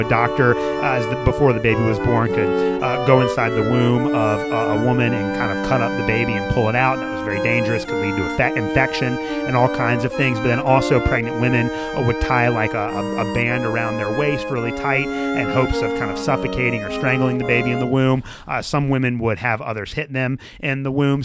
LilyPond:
<<
  \new Staff \with { instrumentName = "violin" } { \time 4/4 \tempo 4 = 107 d''2. cis''8 b'8 | a'4 d''4 e''4 fis''4~ | fis''4 g''2.~ | g''4 gis''4 f''4 g''4~ |
g''2 gis''8 g''8 f''4 | g''2. ais''4 | gis''2 f''2~ | f''4 dis''2 f''4 | }
  \new Staff \with { instrumentName = "horn" } { \time 4/4 a'2. g'4 | fis'4. b'8 a'2~ | a'4 b'2. | c''2 ais'2~ |
ais'4 d''4 c''4. ais'8~ | ais'1 | c''2 gis'2 | ais'2 gis'2 | }
  \new Staff \with { instrumentName = "clarinet" } { \time 4/4 fis'2. e'8 d'8 | cis'4 b8 g'8 fis'8 e'8 d'4~ | d'1 | dis'2 d'4 dis'4~ |
dis'4 d'4 dis'4 f'4 | dis'1~ | dis'2 cis'2~ | cis'2 c'4 gis4 | }
  \new Staff \with { instrumentName = "bassoon" } { \time 4/4 d2. e4 | fis4 b4 cis'4 d'4 | d4 g2. | c'4 f4 ais4 dis'4~ |
dis'8 d'8 b4 c'4 d'4 | dis'2. g4 | gis2 cis4 cis'8 c'8 | ais8 gis8 fis4 gis4 cis4 | }
>>